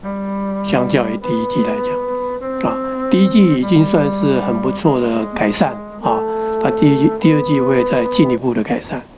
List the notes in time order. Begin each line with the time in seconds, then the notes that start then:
0.02 G3
1.21 B3
2.40 C4
3.60 G3
4.83 G#3
6.02 A3
7.20 B3